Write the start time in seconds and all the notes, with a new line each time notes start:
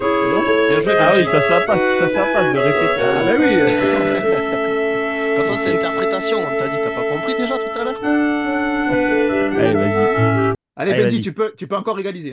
0.00 C#4 E4 G#4 C#5
0.42 A3 C#5
0.84 G#3 G#4 C5 D#5
1.25 C#4 C#5 E5
1.66 D#4 F#4 B4 F#5
2.12 E4 G#5
2.33 D#4 F#4
2.51 C#4 G#4 C#5 E5
2.74 B3
2.96 A#3 F#4 F#5
3.18 E4
3.36 B3 D4 B4
3.56 A3
3.79 G3 E5
4.21 A3 C#4 A4
8.01 D4 F#5
8.43 C#4
8.86 B3 B4
9.08 A3
9.28 G3 E5
9.50 E3 G4 F#5
9.63 G5
9.72 A3 A4 E5
9.92 B3
10.11 A2 C#4
10.34 G4